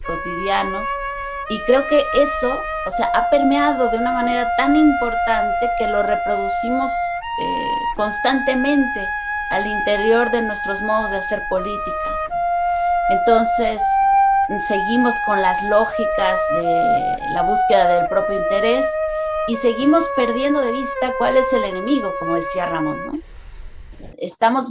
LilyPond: \new Staff \with { instrumentName = "flute" } { \time 4/4 \tempo 4 = 83 cis''2 dis''2 | f''1~ | f''2 ais''4 gis''4~ | gis''1 |
dis''4 f''2 g''4 | gis''2 dis''4 f''8 fis''16 gis''16 | fis''8 f''8 dis''2 cis''4~ | cis''4 c''4 cis''2 | }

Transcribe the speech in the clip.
cotidianos. Y creo que eso, o sea, ha permeado de una manera tan importante que lo reproducimos eh, constantemente al interior de nuestros modos de hacer política. Entonces, seguimos con las lógicas de la búsqueda del propio interés y seguimos perdiendo de vista cuál es el enemigo, como decía Ramón. Estamos